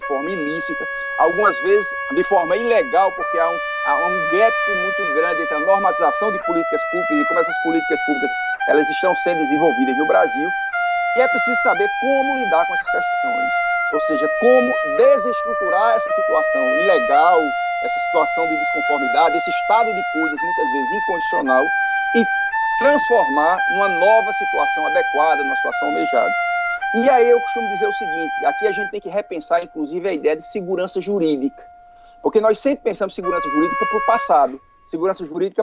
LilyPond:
\new Staff \with { instrumentName = "trumpet" } { \time 4/4 \tempo 4 = 56 cis''2. d''4~ | d''2 e''4 fis''4 | g''2 f''4 g''4 | f''4 dis''4 d''4 dis''4 |
f''2. a''4 | g''4 a''4 g''2 | f''4 g''2 f''4~ | f''2. cis''4 | }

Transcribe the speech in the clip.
de forma ilícita, algumas vezes de forma ilegal, porque há um, há um gap muito grande entre a normatização de políticas públicas e como essas políticas públicas elas estão sendo desenvolvidas no Brasil. E é preciso saber como lidar com essas questões. Ou seja, como desestruturar essa situação ilegal, essa situação de desconformidade, esse estado de coisas muitas vezes incondicional e transformar numa nova situação adequada, numa situação almejada. E aí eu costumo dizer o seguinte: aqui a gente tem que repensar, inclusive, a ideia de segurança jurídica. Porque nós sempre pensamos segurança jurídica para o passado, segurança jurídica